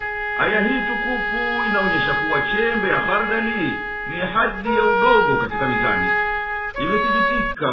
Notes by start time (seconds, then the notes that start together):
0.00 G#4
4.64 A#4
5.49 G#4
6.74 C#5